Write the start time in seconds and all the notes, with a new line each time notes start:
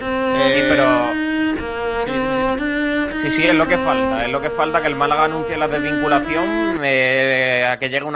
0.00 C4
0.52 D4
1.02 D#4
1.58 A#3
2.07 C4
2.58 D4
3.11 D#4
3.65 C4
4.20 A#3
5.73 D4
6.24 E4